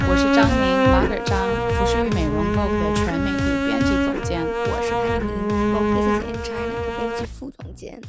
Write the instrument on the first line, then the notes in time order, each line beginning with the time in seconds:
cello
0.00 C#4
0.48 C4
1.06 A#3
2.05 G#3
3.09 C#4
4.17 A#3
5.21 G#3
6.21 A#3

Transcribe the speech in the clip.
我是张宁，Margaret 张，服饰与美容 Vogue 的全媒体编辑总监。我是潘英玲，Vogue Business in China 的编辑副总监。